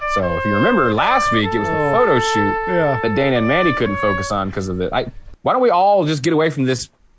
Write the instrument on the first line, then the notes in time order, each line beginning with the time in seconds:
oboe
0.00 D5
0.22 C5
0.96 D5
1.43 A4
3.34 D5
3.83 C#5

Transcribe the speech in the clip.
So if you remember last week, it was the Oh. photo shoot Yeah. that Dana and Mandy couldn't focus on because of it. I, why don't we all just get away from this